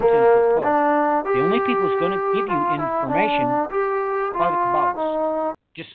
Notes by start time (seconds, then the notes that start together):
0.00 A#3
0.63 D4
1.25 G4
2.48 F4
2.78 E4
3.08 D4
3.70 G4
4.33 F4
4.95 D#4